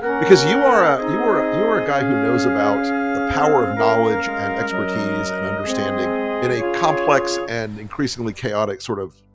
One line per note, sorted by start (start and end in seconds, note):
0.00 0.94 A#3
0.00 0.95 C#4
0.00 0.95 A#4
0.00 0.95 F#5
0.95 1.88 C4
0.95 1.87 D#4
0.95 3.75 G#4
0.95 1.88 D#5
1.87 5.62 C#4
1.87 3.29 C#4
1.87 4.69 F5
3.30 3.77 C4
3.75 4.23 A#3
3.75 5.63 A#4
4.25 4.70 G#3
4.70 5.63 F#3
4.70 6.55 D#5
5.62 6.57 G#3
5.62 6.55 C4
5.62 7.51 G#4
6.55 7.51 C#3
6.55 7.49 F4
6.55 7.49 C#5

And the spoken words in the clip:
because you are a you are a, you are a guy who knows about the power of knowledge and expertise and understanding in a complex and increasingly chaotic sort of